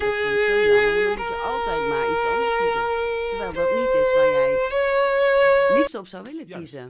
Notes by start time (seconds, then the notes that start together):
0.00 G#4
1.17 A#4
3.55 C5
4.71 C#5